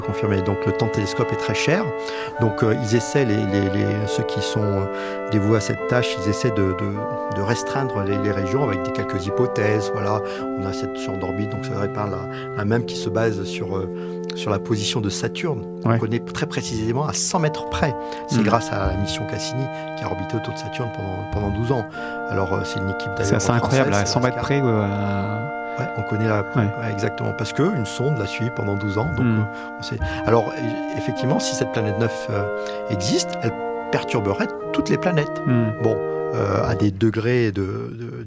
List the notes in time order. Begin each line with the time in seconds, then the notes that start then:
0.00 A3 C#4 A4 E5
2.30 D4 F#5
2.90 C#4
3.47 B3 B4
4.04 A3
4.60 G3 E5
5.77 A3 C4 A4
6.92 B3 D4 D5
7.48 G4
8.07 C4 E5
9.23 G3 B3 D5
10.36 C4 E5
11.50 C3
12.69 F3 A4 F5
17.30 A#3 D4 A#4
18.45 D#3 D#4 G5
21.92 A#3 D4 F5
29.97 D#4 G5
30.57 D4
31.14 C4 C5
31.72 A#3
32.31 G#3 F5
32.89 F3
33.43 A#3 D4 A#4
34.02 G#4
34.59 D#3 D#4 D#5
35.19 F4
35.75 A#3 G4